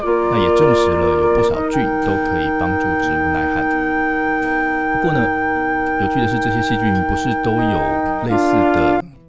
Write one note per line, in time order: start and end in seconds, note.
0.00 1.54 A#3
0.00 1.50 F4
0.00 9.00 A#4
0.00 1.50 D5
1.50 7.54 D#3
1.50 8.25 D#4
1.50 1.70 D#5
1.72 8.28 G5
7.55 8.29 D#4
8.28 9.00 D4
8.28 9.00 F4
8.28 9.00 F5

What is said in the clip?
那也证实了有不少菌都可以帮助植物耐旱。不过呢，有趣的是这些细菌不是都有类似的